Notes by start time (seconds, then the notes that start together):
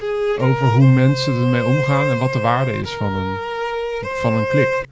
0.00 G#4
0.40 A#4
0.80 C5
2.83 A#4
4.02 C5